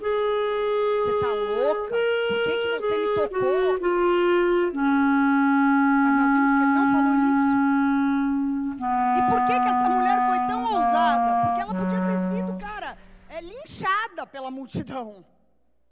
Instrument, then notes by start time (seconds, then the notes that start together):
clarinet
0.00 G#4
1.89 A#4
2.79 G#4
3.30 F#4
3.80 F4
4.71 C#4
8.78 B3
10.70 A#3
11.66 F#3